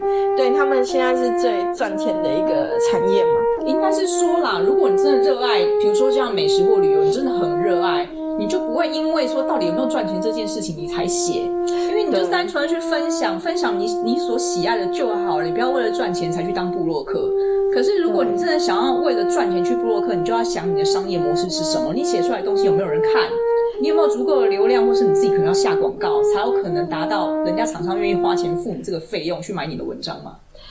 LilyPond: \new Staff \with { instrumentName = "horn" } { \time 4/4 \tempo 4 = 67 g'4 f'4 dis'4 ais'4 | dis'8 f'8 g'4 gis'4 g'4 | f'4 dis'2. | f'2 e'4 f'4~ |
f'2. g'4 | f'2. g'8 f'8 | dis'8 f'8 g'8 a'8 ais'8 gis'8 g'4~ | g'4 gis'8 g'16 f'16 dis'4 f'4 | }